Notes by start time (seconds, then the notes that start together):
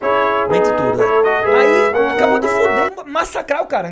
0.01 C#4 E4 G#4 C#5
0.48 B3 D#4 G#4
0.96 A3 E4 A4 C#5
1.23 F#4 D#5
1.42 G#3 G#4 B4 E5
1.92 A#3 C#4 A#4 F#5
2.17 C4 D#4
2.41 C#4 E4 G#4 E5
2.63 F#4 A#4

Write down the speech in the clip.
Mente tudo, é. Aí acabou de fuder, massacrar o cara.